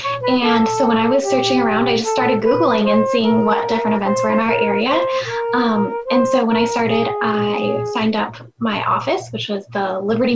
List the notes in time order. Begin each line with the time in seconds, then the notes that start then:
0.01 C#5
0.20 B4
0.41 A4
1.20 G4
2.02 A4
2.42 B4
2.82 C5
3.21 A#4
4.04 C5
4.44 A#4
4.85 C5
5.25 A#4
6.05 C5
6.45 A#4
6.84 G#4